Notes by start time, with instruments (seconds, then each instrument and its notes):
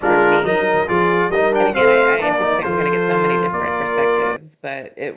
0.01 tuba G#3, trombone D4, horn F4, trumpet A#4
0.43 tuba F#3, trombone D#4, horn A#4, trumpet D#5
0.87 tuba F3, trombone F4, horn G#4, trumpet D5
1.29 tuba G3, trombone D#4, horn A#4, trumpet D#5
1.52 trombone D4, trumpet G5
1.74 tuba A3, trombone C4, horn C5, trumpet F5
2.18 tuba A#3, trombone D4, horn A#4, trumpet D5
2.40 trombone D#4
2.62 tuba F3, trombone F4, horn A4, trumpet C5
3.52 tuba A#3, horn A#4, trumpet D5